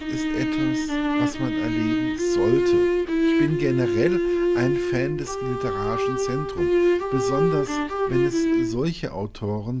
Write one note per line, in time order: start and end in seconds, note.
0.00 0.88 D#4
0.88 1.31 D4
1.34 2.18 D#4
2.18 3.05 F4
3.08 3.49 E4
3.49 5.24 F4
5.26 6.57 G4
6.57 7.00 F4
7.00 7.65 G4
7.67 7.89 D4
7.89 8.11 G4
8.11 8.31 F4
8.31 8.75 E4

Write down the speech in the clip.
ist etwas, was man erleben sollte. Ich bin generell ein Fan des literarischen Zentrums, besonders wenn es solche Autoren